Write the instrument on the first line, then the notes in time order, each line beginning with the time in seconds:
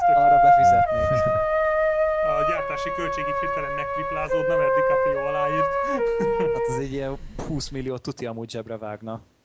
flute
0.00 F5
0.86 D#5
2.56 C#5
4.28 C5
5.14 C#5
5.97 A#4